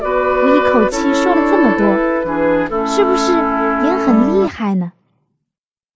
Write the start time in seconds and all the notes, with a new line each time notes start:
0.00 B3 F#4 B4 D5
0.90 C#4 E4 A4 C#5
1.32 D4
1.77 E4 B4
2.24 E3 D4 G#4
2.69 A3 C#4 E4 A4
4.05 G3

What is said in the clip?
我一口气说了这么多，是不是盐很厉害呢？